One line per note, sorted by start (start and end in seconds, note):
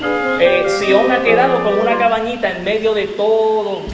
0.00 0.20 D4
0.00 0.43 G#4
0.00 0.22 B4
0.00 0.43 F5
0.20 0.41 C4
0.20 0.40 C5
0.40 0.63 B3
0.40 1.25 G4
0.40 0.81 D5
0.40 0.63 G5
0.63 0.84 G3
0.63 0.82 F5
0.82 1.26 C4
0.82 1.66 C5
0.82 1.23 D#5
1.25 1.66 F3
1.25 1.67 G#4
1.25 2.08 D5
1.66 2.07 G3
1.66 1.89 G4
1.66 2.08 B4
1.90 2.11 F4